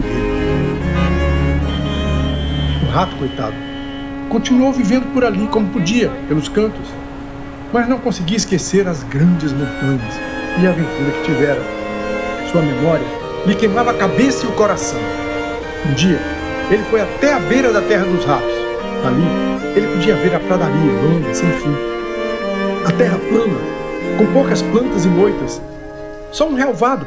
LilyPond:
<<
  \new Staff \with { instrumentName = "violin" } { \time 4/4 \tempo 4 = 75 gis'4 cis''4 dis''4 f''4~ | f''1~ | f''1 | fis''8 gis''4 fis''4 f''4.~ |
f''8 dis''2 f''4 g''8~ | g''4. f''8 dis''8 d''4 dis''8~ | dis''8 f''4 ais'4 c''8 d''4~ | d''4 c''2 ais'4 | }
  \new Staff \with { instrumentName = "violin" } { \time 4/4 dis'4 f'4 gis'2~ | gis'1~ | gis'1~ | gis'4. ais'4 c''4 ais'8~ |
ais'1~ | ais'8 c''2 ais'4.~ | ais'8 a'4 g'4 f'4. | g'2 f'8 dis'8 d'4 | }
  \new Staff \with { instrumentName = "viola" } { \time 4/4 c'4 cis'4. c'8 cis'4~ | cis'1~ | cis'1~ | cis'8 dis'2. d'8~ |
d'8 g'2 d'4 dis'8~ | dis'4. f'2 ais8 | c'8 d'2 c'8 ais4~ | ais2 a4 f4 | }
  \new Staff \with { instrumentName = "cello" } { \time 4/4 gis8 fis8 f8 cis8 gis4 cis4~ | cis1~ | cis2.~ cis8 cis'8~ | cis'8 c'4 ais4 gis4 ais8~ |
ais8 dis2 ais4 dis'8 | d'8 c'8 ais8 a4 ais4 g8~ | g8 d4 g4 a8 ais8 a8 | g8 f8 dis4 f4 ais,4 | }
>>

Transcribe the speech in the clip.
dele. O rato, coitado, continuou vivendo por ali como podia, pelos cantos, mas não conseguia esquecer as grandes montanhas e a aventura que tivera. Sua memória lhe queimava a cabeça e o coração. Um dia, ele foi até a beira da terra dos ratos. Ali, ele podia ver a pradaria longa, sem fim. A terra plana, com poucas plantas e moitas. Só um relvado